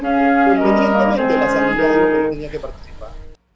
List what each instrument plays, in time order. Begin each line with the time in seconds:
0.00 bassoon C#4, clarinet C#4, oboe G#4, flute F5
0.55 oboe A#4, flute D#5
0.62 bassoon G3
0.90 clarinet A#3
1.16 bassoon G#3, clarinet C4, oboe G#4, flute C5
1.45 clarinet C#4
1.75 bassoon D#3, clarinet D#4, flute A#4